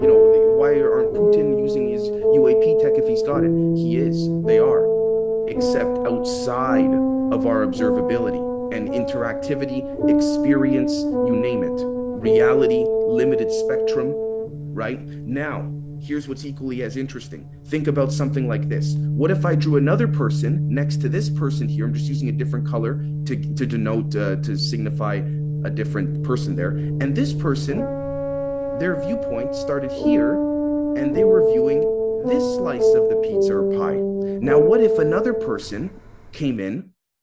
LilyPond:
\new Staff \with { instrumentName = "tuba" } { \time 4/4 \tempo 4 = 54 a4 gis4 a4 e4 | a4 b4 c'4 b4 | cis'4 d'4 b4 a4~ | a4 d2.~ |
d1~ | d1~ | d4 cis'2 d'4 | a4 b8 a8 g4 a4 | }